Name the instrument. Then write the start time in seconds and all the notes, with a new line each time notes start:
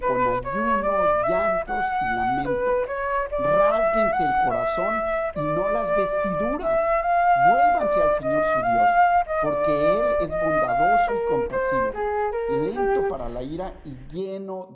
flute
0.01 B4
0.44 C#5
0.82 D5
1.23 E5
1.66 F#5
2.45 B4
2.87 C#5
3.31 D5
3.71 E5
4.12 F#5
4.50 E5
5.35 D5
6.61 E5
7.02 F5
7.79 D5
8.22 D#5
8.62 F5
9.26 D#5
9.44 D5
10.29 D#5
10.67 F5
11.07 A#4
11.51 C5
11.93 G#4
12.31 A#4
12.75 G4